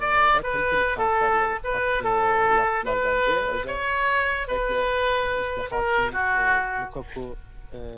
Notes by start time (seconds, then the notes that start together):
0.00 D5
0.42 B4
0.97 A4
1.63 B4
2.03 A4
2.85 B4
3.67 C#5
4.47 B4
5.71 A#4
6.12 F#4